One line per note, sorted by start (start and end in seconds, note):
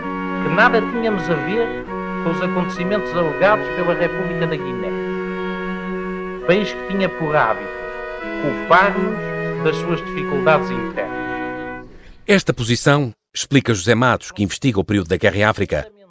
0.00 0.93 F#3
0.00 0.93 C#4
0.00 0.91 A#4
0.00 0.92 C#5
0.91 1.85 B2
0.91 1.84 D#4
0.91 1.82 F#4
0.91 1.83 B4
1.85 2.76 F#3
1.85 8.21 F#4
1.85 2.76 A#4
1.85 2.75 C#5
2.75 3.21 B2
2.75 4.57 B4
2.75 4.56 D#5
3.21 3.67 C#3
3.69 4.10 D#3
4.10 4.56 E3
4.57 6.38 F#3
4.57 6.39 A#4
4.57 6.40 C#5
6.38 7.29 B3
6.38 10.50 B4
6.38 8.19 D#5
7.33 8.22 A#3
8.19 8.67 G#3
8.19 8.66 E4
8.19 9.09 E5
8.67 9.11 F#3
8.67 9.13 F#4
9.09 10.01 E3
9.09 10.01 G#4
9.09 9.54 D#5
9.56 10.93 C#5
10.01 10.92 F#3
10.01 10.69 F#4
10.50 10.94 A#4
10.73 10.94 E4
10.94 11.86 B2
10.94 11.85 D#4
10.94 11.84 F#4
10.94 11.85 B4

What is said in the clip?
que nada tínhamos a ver com os acontecimentos alegados pela República da Guiné, país que tinha por hábito culpar-nos das suas dificuldades internas. Esta posição, explica José Matos, que investiga o período da guerra em África,